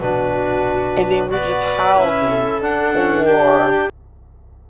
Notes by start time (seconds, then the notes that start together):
0.00 B2 D4 F#4 B4
1.29 B3 F#4 B4 D5
1.96 C#4 E4 E5
2.28 A4
2.61 D4 F#5
2.94 C#4
3.25 D4 G4 G5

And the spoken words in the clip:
and then we're just housing or